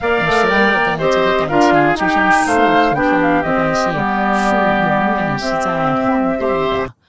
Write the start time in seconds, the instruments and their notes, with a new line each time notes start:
0.00 bassoon A#3, clarinet A#4, oboe D5, flute F5
0.26 bassoon A3
0.49 bassoon G3, flute G5
0.73 bassoon A#3
0.98 bassoon C4, clarinet G4, oboe C5, flute D#5
1.48 bassoon D4, clarinet F4, oboe A#4, flute F5
1.73 oboe G#4
1.95 bassoon D#4, clarinet D#4, oboe G4, flute G5
2.46 bassoon A3, oboe C5, flute F5
2.94 bassoon B3, clarinet D4, oboe G4, flute G5
3.22 flute F5
3.43 clarinet C4, bassoon C4, flute D#5
3.92 bassoon G3, clarinet B3, flute D5
5.40 bassoon C4, clarinet C4, flute E5
6.38 clarinet G4, oboe C5